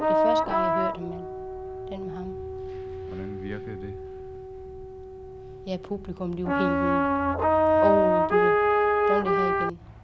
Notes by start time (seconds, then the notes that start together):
0.00 D#4
0.50 E4
0.94 F#4
6.45 C#4
7.42 D#4
8.30 G#4
9.25 G4